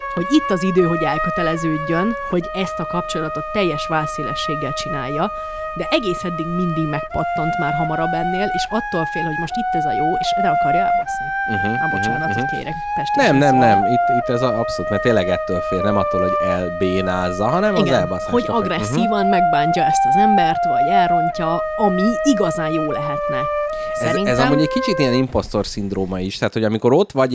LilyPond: \new Staff \with { instrumentName = "flute" } { \time 4/4 \tempo 4 = 76 cis''4 dis''4 cis''4 dis''4~ | dis''1~ | dis''4 f''4 fis''4 gis''4 | fis''4 f''4 g''2 |
gis''4 g''8 f''8 dis''2 | d''4 dis''2. | f''4 g''4 f''4 dis''4~ | dis''4 d''4 dis''4 c''4 | }